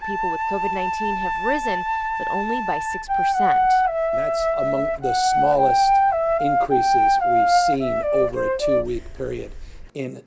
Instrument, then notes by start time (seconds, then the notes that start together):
flute
0.00 A5
3.07 G5
3.33 F#5
3.86 E5
4.99 F#5
5.57 G5
6.11 E5
6.38 F5
6.69 G5
7.20 F5
7.79 E5
8.02 D5
8.35 C5
8.59 D5